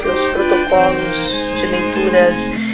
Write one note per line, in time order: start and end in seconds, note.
0.00 0.36 D#4
0.00 0.34 G4
0.00 0.34 C5
0.00 1.28 G5
0.34 0.70 D4
0.34 0.66 F4
0.34 0.66 B4
0.66 0.98 C4
0.66 2.57 D#4
0.66 2.57 C5
0.98 1.30 A#3
1.30 2.57 G#3
1.30 2.57 G#5